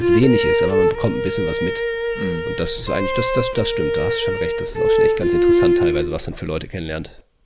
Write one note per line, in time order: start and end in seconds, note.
0.00 0.22 F4
0.22 0.70 A#4
0.70 0.94 A4
0.94 2.84 A#4
2.86 3.54 C5
3.54 4.73 A#4
4.75 5.20 A4
5.20 6.16 F4